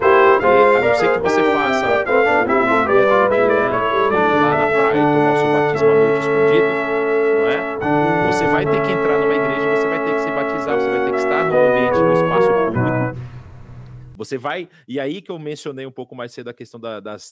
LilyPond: <<
  \new Staff \with { instrumentName = "trumpet" } { \time 4/4 \tempo 4 = 146 c''4 f''2 g''4~ | g''4 f''4 e''4 d''4 | e''8 d''8 cis''4 d''4 e''4 | fis''2 e''2~ |
e''2. fis''4~ | fis''4 e''2.~ | e''2 fis''4 e''4 | dis''4 cis''2 b'4 | }
  \new Staff \with { instrumentName = "horn" } { \time 4/4 g'4 c''4 d''8 c''8 ais'4 | e''8 d''8 b'8 a'8 g'8 a'8 b'4~ | b'4 a'2.~ | a'1~ |
a'1~ | a'1~ | a'2 fis'2~ | fis'4 gis'4 fis'8 e'8 dis'4 | }
  \new Staff \with { instrumentName = "trombone" } { \time 4/4 e'4 f'4 ais'8 gis'8 g'4~ | g'4 c'8 d'8 e'8 f'8 g'8 f'8 | e'2 d'4. cis'8 | d'2 cis'2~ |
cis'2. d'4~ | d'4 cis'2.~ | cis'1 | b2 ais4 fis4 | }
  \new Staff \with { instrumentName = "tuba" } { \time 4/4 ais4 gis4 ais4 dis'8 d'8 | c'8 ais8 a8 b8 c'4 g4 | gis4 a8 g8 fis8 d8 a4 | d2 a2~ |
a2. d8 e8 | fis8 d8 a2.~ | a2 ais2 | b4 e4 fis4 b,4 | }
>>